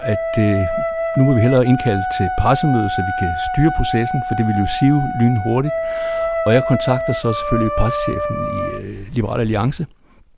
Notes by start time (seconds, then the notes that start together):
0.00 E5
1.62 F#5
5.62 E5
7.22 D5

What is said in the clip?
at øh, nu må vi hellere indkalde til pressemøde, så vi kan styre processen, for det vil jo sive lyn hurtigt. Og jeg kontakter så selvfølgelig pressechefen i øh, Liberal Alliance